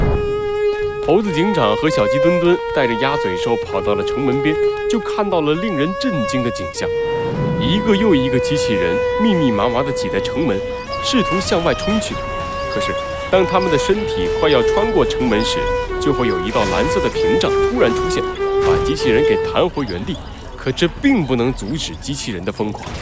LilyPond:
\new Staff \with { instrumentName = "violin" } { \time 4/4 \tempo 4 = 98 gis'2 ais'4 c''4 | ais'2 gis'2~ | gis'4 cis''2 ais'4 | b'1~ |
b'4.~ b'16 cis''4 dis''4 cis''16~ | cis''4.~ cis''16 b'4 a'4~ a'16~ | a'4 b'4 fis'4 b'4 | a'8 g'8 fis'4 g'4 a'4 | }